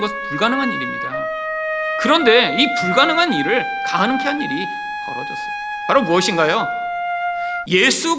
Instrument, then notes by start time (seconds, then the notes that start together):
trumpet
0.00 C#5
1.11 D#5
2.18 F5
3.28 G5
4.37 G#5
6.58 F5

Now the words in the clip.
것은 불가능한 일입니다. 그런데 이 불가능한 일을 가능케 한 일이 벌어졌어요. 바로 무엇인가요? 예수